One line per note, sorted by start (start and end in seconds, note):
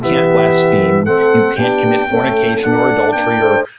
0.00 1.05 E3
0.00 1.06 B3
0.00 1.04 G4
0.00 1.05 E5
1.04 1.57 A3
1.04 1.57 C4
1.04 1.55 A4
1.04 1.55 F#5
1.55 2.09 B3
1.55 2.10 D4
1.55 2.07 G4
1.55 2.60 G5
2.10 2.62 A3
2.10 2.63 C#4
2.10 3.14 A4
2.61 3.65 D4
2.61 3.15 D4
2.61 3.12 F#5
3.12 3.39 A#3
3.12 3.40 A#4
3.12 3.64 G5
3.39 3.65 A3
3.39 3.65 C5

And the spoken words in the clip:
can't blaspheme. You can't commit fornication or adultery or